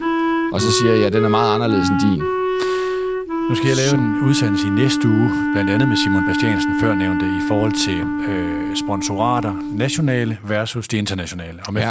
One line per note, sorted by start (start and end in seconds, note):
0.00 0.53 E4
0.55 1.10 F#4
1.10 1.63 G#4
1.63 2.16 C#4
2.16 3.25 F#4
3.25 3.80 E4
3.83 10.35 D4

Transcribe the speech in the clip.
Og så siger jeg, ja, den er meget anderledes end din. Nu skal jeg lave en udsendelse i næste uge, blandt andet med Simon Bastiansen før nævnte, i forhold til øh, sponsorater, nationale versus de internationale, og med ja.